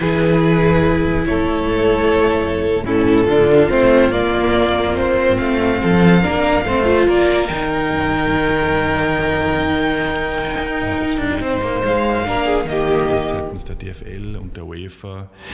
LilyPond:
<<
  \new Staff \with { instrumentName = "violin" } { \time 4/4 \tempo 4 = 142 b'2. cis''4~ | cis''2~ cis''8. a'4~ a'16~ | a'8. c''4 d''2 c''16~ | c''8. f''2.~ f''16~ |
f''8. d''4 g''2~ g''16~ | g''1~ | g''1 | f''2 dis''2 | }
  \new Staff \with { instrumentName = "violin" } { \time 4/4 gis'2. a'4~ | a'2~ a'8. e'4 f'16~ | f'1~ | f'4.~ f'16 a'4 ais'4 c''16~ |
c''8. ais'2.~ ais'16~ | ais'1~ | ais'2. c''4~ | c''4 ais'8 gis'8 g'2 | }
  \new Staff \with { instrumentName = "viola" } { \time 4/4 e'1~ | e'2~ e'8. cis'4 d'16~ | d'8. c'4 ais2 c'16~ | c'2~ c'8. d'4 c'16~ |
c'16 f'4. dis'2~ dis'16~ | dis'1~ | dis'1~ | dis'4 d'4 ais2 | }
  \new Staff \with { instrumentName = "cello" } { \time 4/4 e2. a4~ | a2~ a8. a,4 d16~ | d8. a4 ais2~ ais16~ | ais8. a4 f4 ais4 a16~ |
a8. ais4 dis2~ dis16~ | dis1~ | dis4 dis'4. d'8 c'8 ais8 | gis4 ais4 dis2 | }
>>